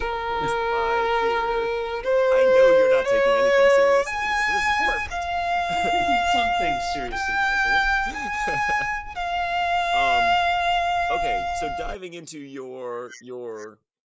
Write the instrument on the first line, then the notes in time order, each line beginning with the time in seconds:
violin
0.00 A#4
2.03 C5
3.04 C#5
4.06 G#5
5.10 F5
7.10 G5
8.14 G#5
9.15 F5